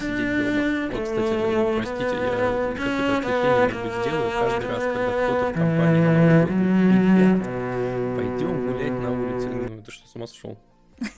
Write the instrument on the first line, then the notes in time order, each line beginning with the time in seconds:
cello
0.00 D4
0.92 A3
1.83 B3
2.78 C#4
3.23 B3
3.71 A#3
4.61 B3
5.54 E3
6.48 F#3
7.40 B2